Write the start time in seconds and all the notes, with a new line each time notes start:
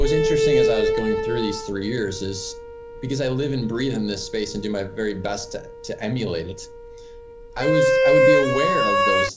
0.03 A4
1.71 A#4
7.60 C5
8.43 C#5